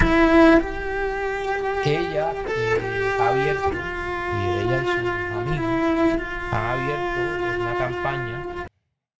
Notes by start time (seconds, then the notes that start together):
0.00 E4
0.59 G4
2.47 A4
2.78 G4
3.73 F4
5.57 E4
6.18 F4